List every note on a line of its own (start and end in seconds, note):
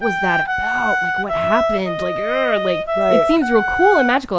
0.00 0.46 G5
0.46 1.25 F#5
1.28 1.80 E5
1.84 2.86 D#5
2.86 3.39 E5
3.40 4.18 F#5